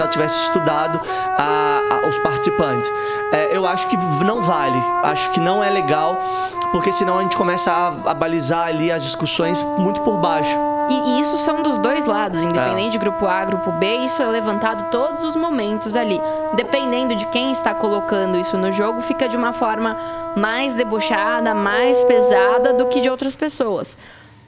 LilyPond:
\new Staff \with { instrumentName = "trombone" } { \time 4/4 \tempo 4 = 83 e'4. fis'8 gis'2~ | gis'4 fis'4 f'4 fis'4~ | fis'4 f'2 e'4~ | e'4 d'2.~ |
d'4 e'2.~ | e'2 dis'4 e'4~ | e'1~ | e'4 dis'4 b2 | }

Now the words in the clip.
ela tivesse estudado a- a- os participantes. É, eu acho que não vale, acho que não é legal porque senão a gente começa a, a balizar ali as discussões muito por baixo. E, isso são dos dois lados, independente de grupo A, grupo B, isso é levantado todos os momentos ali. Dependendo de quem está colocando isso no jogo, fica de uma forma mais debochada, mais pesada do que de outras pessoas.